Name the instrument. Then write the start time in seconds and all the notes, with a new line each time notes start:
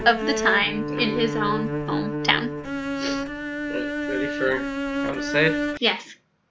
cello
0.00 A3
0.61 D3
2.64 C#4
3.26 D4
4.52 C#4
5.14 D4